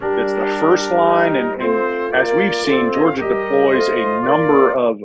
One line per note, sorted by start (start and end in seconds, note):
0.00 1.60 G3
0.00 1.05 D4
0.00 1.59 G4
0.00 1.59 A#4
1.05 1.58 D#4
1.59 2.13 A3
1.59 2.12 C4
1.59 3.17 F4
1.59 2.11 C5
2.11 2.63 A#3
2.11 2.68 A#3
2.11 2.91 D5
2.63 3.16 A3
2.63 3.18 C4
2.93 3.05 D#5
3.05 3.18 F5
3.17 3.73 G3
3.17 3.71 G4
3.17 3.70 A#4
3.17 4.22 D#5
3.70 4.25 A3
3.70 4.76 F4
3.70 4.23 C5
4.22 4.76 A#3
4.22 4.76 A#4
4.22 4.75 D5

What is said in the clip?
that's the first line, and and as we've seen, Georgia deploys a number of